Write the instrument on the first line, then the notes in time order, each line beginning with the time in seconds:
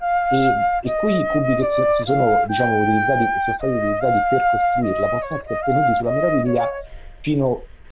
flute
0.00 F5
0.84 D#5
1.62 D5
2.06 F5
2.48 G5
3.60 D#5
4.00 F5
4.82 D#5
5.21 C#5
5.46 D#5
5.62 F5
6.05 D#5
6.45 C#5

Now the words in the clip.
e, e quei cubi che so, si sono, diciamo, sono stati utilizzati per costruirla possono essere tenuti sulla meraviglia fino,